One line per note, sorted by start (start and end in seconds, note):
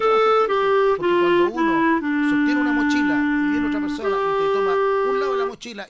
0.00 0.48 A4
0.48 0.98 G4
1.00 1.50 F4
1.54 2.00 E4
2.00 4.00 D4
4.01 5.51 G4